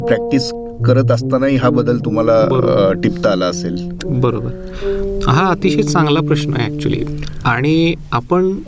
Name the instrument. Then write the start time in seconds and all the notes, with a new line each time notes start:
tuba
0.00 A#3
0.78 A#2
1.18 C3
1.60 D3
2.02 D#3
2.38 F3
4.02 F#3
4.80 G3
5.61 D3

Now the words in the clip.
प्रॅक्टिस करत असतानाही हा बदल तुम्हाला टिपता आला असेल. बरोबर. हा अतिशय चांगला प्रश्न आहे ॲक्च्युली आणि आपण